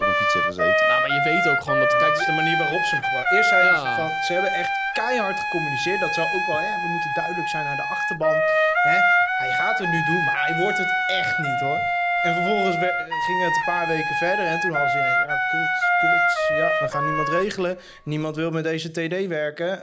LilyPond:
\new Staff \with { instrumentName = "trumpet" } { \time 4/4 \tempo 4 = 110 d''4 dis''4 f''4 d''4 | g''4 gis''8 g''8 f''4 g''4~ | g''4 gis''2.~ | gis''2. dis''4 |
f''4 fis''4 gis''4 fis''4~ | fis''4 f''2. | ais''4 gis''2 f''4 | fis''4 f''4 dis''4 cis''4 | }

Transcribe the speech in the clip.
op een fiets heeft gezeten. Nou, maar je weet ook gewoon dat... Kijk, kijk, het is de manier waarop ze hem gebruiken. Eerst zeiden Ja. ze van, ze hebben echt keihard gecommuniceerd. Dat zou ook wel, hè, we moeten duidelijk zijn naar de achterban. Hè, hij gaat het nu doen, maar hij wordt het echt niet hoor. En vervolgens ging het een paar weken verder. En toen hadden ze in, ja, kut, kut. Ja, we gaan niemand regelen. Niemand wil met deze TD werken.